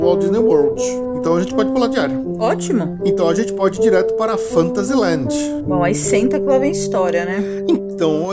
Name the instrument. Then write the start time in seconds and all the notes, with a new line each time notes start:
tuba
0.00 G3
0.36 A3
0.76 B3
1.50 C4
2.24 F3
3.00 G3
3.76 A3
4.50 B3
4.87 C4
5.25 D4
5.64 D3
6.04 G3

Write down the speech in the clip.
Walt Disney World. Então a gente pode pular de área. Ótimo. Então a gente pode ir direto para Fantasyland. Bom, aí senta que lá vem história, né? Então,